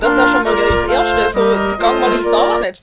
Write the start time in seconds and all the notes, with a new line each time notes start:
0.00 A#2 D4 F4 A#4
0.42 A#3 F4 A#4 D5
0.87 A3 C5 F5
1.32 G3 G4 A#4 D#5
1.77 A3 F4 C5
2.22 A#3 A#4 D5